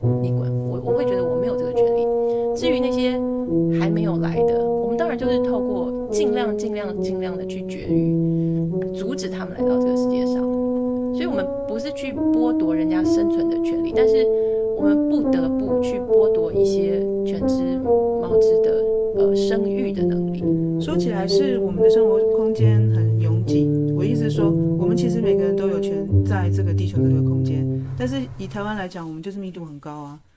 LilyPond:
\new Staff \with { instrumentName = "tuba" } { \time 4/4 \tempo 4 = 69 b,4 b4 ais4 b4 | e4 ais4 b4 gis4 | fis4 e4 fis4 b4~ | b4 cis'4 dis'4 e'4 |
a4 d'8 c'8 b8 a8 g4 | c'8 ais8 a4 g4 f8 e8 | f8 g8 a4 a,4 d4 | e8 f8 g4 g,4 c4 | }